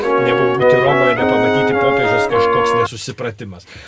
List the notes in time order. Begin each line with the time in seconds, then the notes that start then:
0.00 A#3 C#4 F#4 C#5
0.58 B3 D#5
0.88 C#4 E5
1.16 C4 D#4 G#4 F#5
1.72 C#4 F5
2.03 D#4
2.29 A#3 F4 A#4 C#5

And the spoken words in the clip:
nebuvo būti Romoje, nepamatyti popiežios kažkoks nesusipratimas.